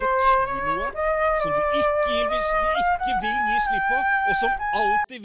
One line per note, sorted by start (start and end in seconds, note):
0.00 0.46 C5
0.46 0.92 C#5
0.94 1.39 D#5
1.39 2.28 D5
2.28 2.74 D#5
2.74 2.97 F5
2.98 3.21 F#5
3.21 3.66 G#5
3.66 4.57 G5
4.58 5.04 G#5